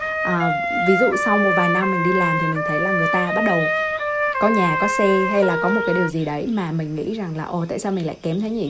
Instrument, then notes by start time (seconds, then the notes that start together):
trumpet
0.00 D#5
0.39 F5
1.11 D5
1.81 C5
2.55 D5
3.26 D#5
3.99 D5
4.33 C5
5.41 A#4